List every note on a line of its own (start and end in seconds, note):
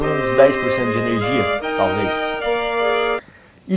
0.00 0.79 C4
0.00 0.80 G4
0.00 1.21 C5
0.00 1.20 D#5
0.79 1.59 G#3
0.79 1.58 G#4
1.20 1.61 D5
1.20 1.60 F5
1.58 2.41 D#4
1.58 2.78 A#4
1.58 2.40 D#5
1.58 2.41 G5
2.40 3.19 A#3
2.40 3.19 D5
2.40 3.19 F5
2.80 3.19 G#4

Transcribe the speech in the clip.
uns 10% de energia, talvez. E